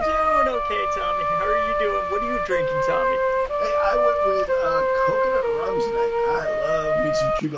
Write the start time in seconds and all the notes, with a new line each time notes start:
0.00 D#5
0.52 D5
2.49 C5
3.48 D5
4.48 C5
5.41 A#4
6.41 D#5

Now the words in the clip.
doing okay, Tommy. How are you doing? What are you drinking, Tommy? Hey, I went with uh, coconut rum tonight. I love me some Cuba